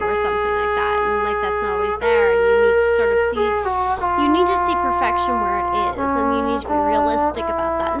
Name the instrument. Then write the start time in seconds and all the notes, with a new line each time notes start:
trombone
0.00 G#4
2.01 A#4
3.35 G#4
3.64 F#4
4.00 F4
5.96 C#4
6.68 D4
7.34 E4